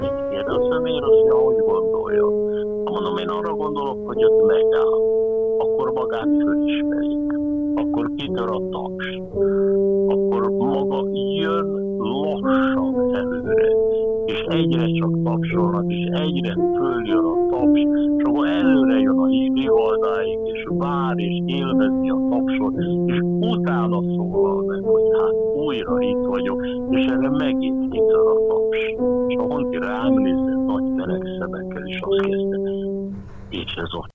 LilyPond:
\new Staff \with { instrumentName = "tuba" } { \time 4/4 \tempo 4 = 58 cis'8 b8 a4 gis2 | a2 d'2 | fis4 g2. | c'8 b8 a4 e4 f4 |
f'8 e'16 f'16 d'4 c'4 a4 | f4 c'4 f4. g8 | a4 b4 c'4 a4 | b4 c'4 fis4 g4 | }